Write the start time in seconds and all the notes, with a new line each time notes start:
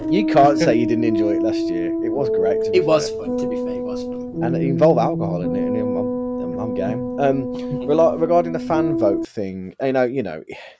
0.00 D#4
1.06 E4
2.15 A3
3.24 B3
4.32 E3
5.42 B3
8.70 E4